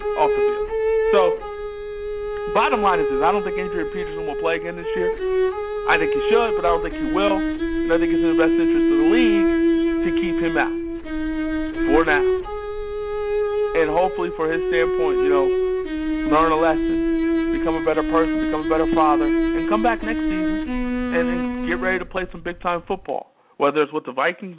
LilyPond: \new Staff \with { instrumentName = "viola" } { \time 4/4 \tempo 4 = 87 gis'4 a'4 gis'2~ | gis'2. a'8 fis'8 | gis'2 dis'4 e'4~ | e'1 |
dis'4 e'8 fis'8 gis'2~ | gis'4 fis'2 dis'4 | e'2 dis'4 e'4~ | e'4 dis'4 b2 | }